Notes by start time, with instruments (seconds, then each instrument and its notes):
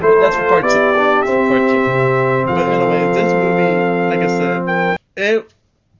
0.00 tuba A3, trombone E4, horn A4, trumpet C5
0.33 trombone F4
0.61 tuba B3, trombone E4, horn G4, trumpet D5
0.97 trombone D4
1.22 trombone C4, tuba C4, trumpet E5
1.85 tuba C3
2.47 tuba F3, horn A4, trumpet F5
4.66 horn A#4, trumpet G5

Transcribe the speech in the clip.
But that's for part two. It's for part two. But anyways, this movie, like I said, it